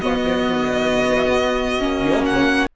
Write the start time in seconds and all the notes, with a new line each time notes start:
0.00 B3 F#4 D#5
1.79 A#3 C#4
2.25 F#5